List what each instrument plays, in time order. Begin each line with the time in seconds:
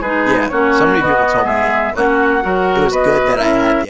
0.00 bassoon G#3, clarinet D#4, oboe G#4, flute B4
0.49 bassoon A#3, clarinet C#4, oboe F#4, flute C#5
0.98 clarinet B3, bassoon B3, flute D#5
1.44 bassoon G#3, oboe G#4, flute E5
1.95 bassoon A#3, clarinet C#4, oboe F#4, flute F#5
2.41 bassoon F#3, clarinet F#4, oboe A#4
2.90 bassoon B3, oboe B4, flute D#5
3.36 bassoon C#4, clarinet E4, oboe A#4, flute E5